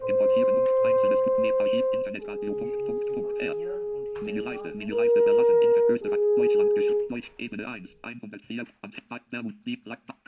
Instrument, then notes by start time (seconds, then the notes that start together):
horn
0.00 C5
2.18 G#4
4.91 A#4
6.01 G#4